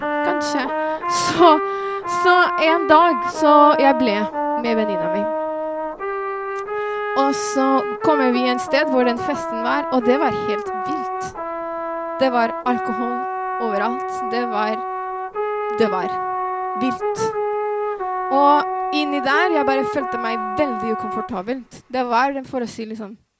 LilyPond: \new Staff \with { instrumentName = "trombone" } { \time 4/4 \tempo 4 = 90 d'4 dis'8 f'8 g'4 f'4 | g'8 f'8 dis'4. d'8 dis'4~ | dis'4 g'4 gis'2 | a'8 fis'8 dis'8 e'16 fis'16 e'4 gis'4 |
fis'4 e'2 fis'4~ | fis'2. gis'4 | fis'4. gis'16 a'16 gis'4 fis'4~ | fis'4 gis'4 fis'2 | }